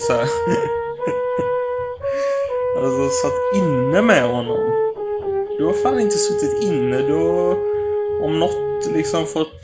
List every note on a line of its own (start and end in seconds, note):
0.00 0.98 A#4
0.98 1.97 B4
2.00 2.48 C#5
2.48 4.45 B4
4.45 4.95 A4
4.96 5.21 G#4
5.22 5.46 G4
5.46 9.42 G#4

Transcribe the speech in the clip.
så här. alltså, satt inne med honom. Du har fan inte suttit inne, du har om något liksom fått